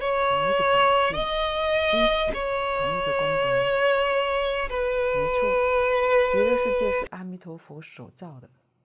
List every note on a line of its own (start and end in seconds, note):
0.00 1.13 C#5
1.13 2.30 D#5
2.34 4.69 C#5
4.69 7.04 B4